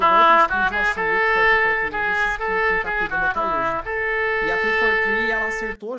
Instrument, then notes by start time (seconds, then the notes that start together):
oboe
0.00 E4
0.49 F#4
0.70 G#4
0.95 A4
1.91 G#4
2.39 A4
2.85 G#4
3.10 F#4
3.34 E4
3.85 A4